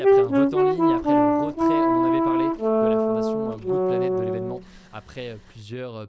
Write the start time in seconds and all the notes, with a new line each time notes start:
0.00 G4
0.26 C#4
0.52 F#4
0.75 E4
1.01 D4
1.53 E4
2.55 A3
3.58 F#3